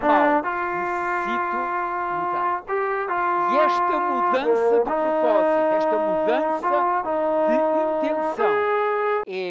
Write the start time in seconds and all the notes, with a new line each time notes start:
0.01 D4
0.43 F4
2.68 G4
3.09 F4
4.41 A#3
4.88 D#4
6.62 F4
7.04 D#4
8.37 G#4